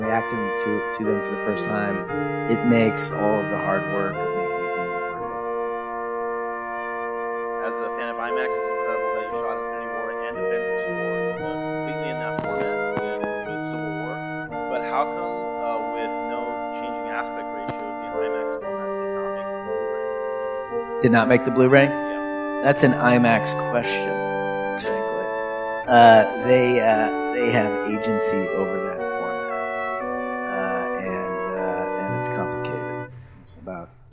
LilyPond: <<
  \new Staff \with { instrumentName = "trumpet" } { \time 4/4 \tempo 4 = 58 d''4 dis''4 f''4 dis''4 | f''4 d''2. | c''4 d''4 dis''4 fis''4 | f''8 fis''16 gis''16 fis''4 f''2~ |
f''2 ais''2~ | ais''4 a''2 g''4 | a''4 g''4 fis''4 e''4 | fis''8 e''8 d''4 cis''8 b'4. | }
  \new Staff \with { instrumentName = "horn" } { \time 4/4 ais'1 | c''4 ais'2. | c''4 ais'2. | b'4 ais'2.~ |
ais'4. c''8 d''4 c''4 | ais'8 e''8 d''4. c''8 b'4 | cis''4 b'4 a'8 b'8 cis''4~ | cis''4. b'8 ais'4 fis'4 | }
  \new Staff \with { instrumentName = "trombone" } { \time 4/4 f'4 g'4 gis'4 g'4 | f'1~ | f'2 ais4 dis'4~ | dis'2 d'2~ |
d'2 g'2~ | g'2 fis'4 d'4 | e'4 d'8 e'8 fis'8 gis'8 a'8 g'8 | fis'2 e'8 d'4. | }
  \new Staff \with { instrumentName = "tuba" } { \time 4/4 ais4 g8 f8 d4 dis4 | a4 ais2. | a4 ais4 fis8 f8 dis4 | gis4 dis4 ais2~ |
ais4. a8 g4 a4 | ais8 c'8 d'4 d4 g4 | a4 b8 cis'8 d'4 a4 | ais4 b4 fis4 b,4 | }
>>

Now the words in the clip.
reacting to to them for the first time it makes all of the hard work of making these movies worth it. As a fan of IMAX, it's incredible that you shot Infinity War and Avengers 4 uh, completely in that format than with Civil War. But how come, uh, with no changing aspect ratios, the IMAX format did not make it to Blu-ray? Did not make the Blu-ray? Yeah. That's an IMAX question, frankly. Uh, they uh, they have agency over that format uh, and uh, and it's complicated. It's about